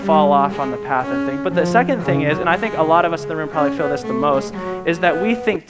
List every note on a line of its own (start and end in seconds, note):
0.00 0.50 G3
0.51 1.01 G#3
1.01 1.51 C#4
1.51 2.01 F3
2.03 2.28 C#3
2.28 2.51 F#3
2.51 3.52 G#3
3.53 3.77 C#4
3.77 4.02 B3
4.03 4.28 A3
4.32 4.54 G#3
4.54 5.04 F#3
5.04 5.54 B3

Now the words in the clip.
fall off on the path and think. But the second thing is, and I think a lot of us in the room probably feel this the most, is that we think